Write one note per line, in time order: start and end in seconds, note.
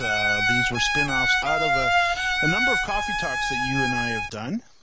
0.00 0.71 F#5
0.74 1.08 G#5
1.08 1.44 F#5
1.45 2.15 F5
2.15 2.87 F#5
2.88 4.30 G#5